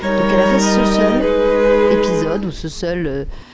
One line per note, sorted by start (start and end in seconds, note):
0.00 1.21 G3
0.00 2.43 D#4
0.00 1.20 A#4
0.00 0.62 C#5
0.62 1.20 D#5
1.20 2.41 G#3
1.20 2.41 G#4
1.20 2.40 B4